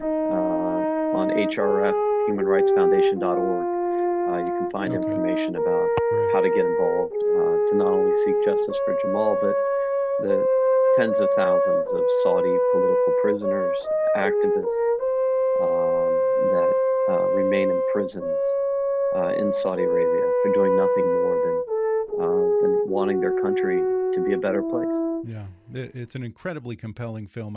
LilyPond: \new Staff \with { instrumentName = "horn" } { \time 4/4 \tempo 4 = 76 dis'2 gis'4 g'4 | f'2 dis'4 ais'4~ | ais'4 gis'2 cis''4~ | cis''4 c''4 cis''4 b'4~ |
b'4 cis''8 dis''8 gis'8 ais'8 c''4~ | c''2. cis''4~ | cis''4 b'2~ b'8 a'8 | gis'4 fis'2 e'4 | }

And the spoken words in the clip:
uh, on hrfhumanrightsfoundation.org, uh, you can find okay. information about right. how to get involved uh, to not only seek justice for Jamal, but the tens of thousands of Saudi political prisoners and activists um, that uh, remain in prisons uh, in Saudi Arabia for doing nothing more than uh, than wanting their country to be a better place. Yeah, it's an incredibly compelling film.